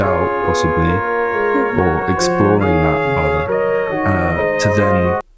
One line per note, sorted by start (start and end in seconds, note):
0.00 0.43 C#4
0.00 1.74 F4
0.00 0.87 G#4
0.00 2.60 C#5
0.43 0.86 B3
0.87 1.32 A#3
0.87 2.15 A#4
1.32 1.73 G#3
1.73 2.16 F#3
1.73 2.60 F#4
2.15 2.60 F3
2.15 2.58 C5
2.60 3.03 D#3
2.60 3.47 G#4
2.60 4.35 C#5
2.60 3.47 F5
3.04 3.46 C#3
3.46 3.89 F#3
3.46 3.90 A#4
3.46 5.21 D#5
3.89 4.32 D#3
3.89 4.34 F#4
4.34 5.21 G#3
4.34 4.77 D#4
4.34 5.21 C5
4.80 5.01 F4
5.02 5.21 F#4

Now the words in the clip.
out possibly or exploring that rather uh, to then